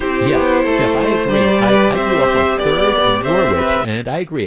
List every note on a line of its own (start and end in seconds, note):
0.00 0.33 C4
0.00 1.27 E4
0.00 0.63 G4
0.00 1.29 C5
0.33 0.64 B3
0.63 1.28 A3
0.63 0.95 A4
0.99 1.60 C5
1.27 1.91 G3
1.27 3.85 G4
1.27 1.94 D5
1.60 1.93 B4
1.91 2.56 C4
1.91 2.58 C5
1.91 2.58 E5
2.58 3.21 B3
2.58 3.22 D5
3.21 3.85 C4
3.21 3.55 C5
3.21 3.85 E5
3.56 3.85 B4